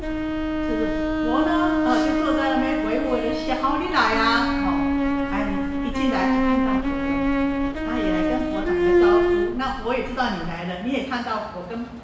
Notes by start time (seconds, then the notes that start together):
0.00 D#4
4.11 C#4
5.92 C4
6.83 C#4
7.74 D#4
8.65 F4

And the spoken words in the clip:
是不是？佛呢，呃，就坐在那边微微的笑，你来啊，哦，哎，你一进来就看到佛了，然后也来跟佛打个招呼，那佛也知道你来了，你也看到佛跟